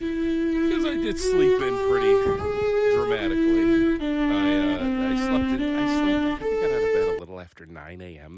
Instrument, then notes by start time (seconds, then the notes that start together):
viola
0.00 E4
1.20 F#4
1.60 G4
2.38 G#4
3.20 E4
4.00 D4
4.79 C4
5.58 D4
6.40 A4